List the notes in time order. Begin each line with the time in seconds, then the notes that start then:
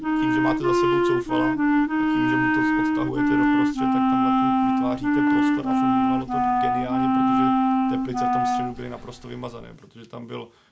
0.00 D#4
0.59 F4
1.25 D#4
1.55 D4
1.86 D#4
3.12 D4
3.73 C4
4.99 D4
5.61 C4
6.25 B3
6.87 C4
8.10 B3